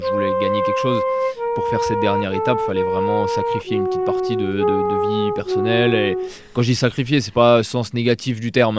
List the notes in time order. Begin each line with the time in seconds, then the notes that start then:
0.00 C5
1.35 A#4
2.27 A4
2.71 A#4
3.64 F#4
4.54 G#4
5.42 F#4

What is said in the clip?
je voulais gagner quelque chose. Pour faire cette dernière étape, il fallait vraiment sacrifier une petite partie de, vie personnelle. Et quand je dis sacrifier, c'est pas sens négatif du terme.